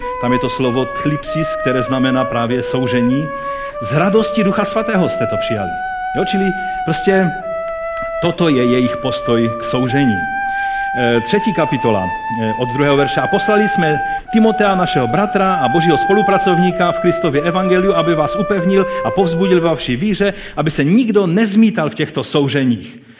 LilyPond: \new Staff \with { instrumentName = "flute" } { \time 4/4 \tempo 4 = 97 b'4 cis''4 dis''4 cis''4 | b'4 cis''4 d''2 | e''4 fis''2. | e''4. d''2~ d''8 |
g''2 a''2~ | a''4 g''2 fis''4~ | fis''4 g''2 e''4 | d''2 c''4 b'4 | }